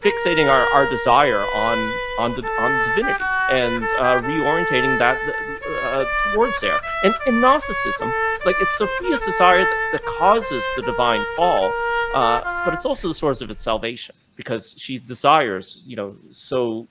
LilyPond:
\new Staff \with { instrumentName = "oboe" } { \time 4/4 \tempo 4 = 150 ais'2. b'4~ | b'2 a'4. g'8 | fis'4 b'8 a'8 g'8 a'4.~ | a'2 cis''4 d''4 |
cis''8 d''8 e''4 d''4 cis''4 | a'4 d''4 c''8 ais'8 a'4~ | a'4 ais'4 c''4 ais'4~ | ais'8 a'8 ais'4. a'8 f'4 | }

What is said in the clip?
fixating our, our desire on on the on divinity and uh, reorientating that uh, towards there. And in Gnosticism, like it's Sophia's desire that, that causes the divine fall, uh, but it's also the source of its salvation because she desires, you know, so